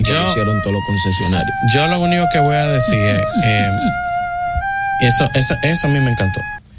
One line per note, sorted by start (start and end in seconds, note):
0.02 0.66 D#5
0.66 1.32 A#5
1.33 1.99 G5
1.99 2.64 F5
2.64 3.30 D#5
3.30 4.60 F5
4.60 5.26 G5
5.26 6.58 G#5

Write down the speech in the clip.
que Yo- lo hicieron todos los concesionarios. Yo lo único que voy a decir es, eh, eso, eso, eso a mí me encantó.